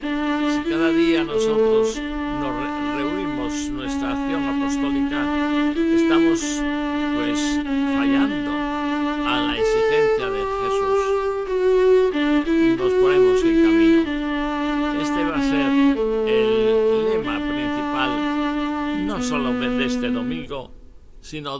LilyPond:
\new Staff \with { instrumentName = "viola" } { \time 4/4 \tempo 4 = 94 d'4 e'4 a4 d'4~ | d'2 cis'2 | d'4 e'4 d'2 | cis'4 d'2 a'4 |
g'2 fis'4 d'8 e'8 | fis'4 e'4 d'2 | cis'4 a2 d'4~ | d'2 b2 | }